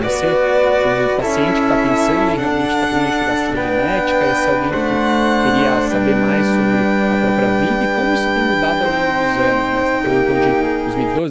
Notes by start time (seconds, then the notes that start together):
0.00 B3 F#4 B4 D5
1.20 C#4 E4 A4 E5
2.35 D4 F#5
3.54 B3 B4 G5
4.71 A3 C5 F#5
5.89 G3 B4 G5
8.82 C4 D#4 C5
10.03 A#3 G4
10.62 G#4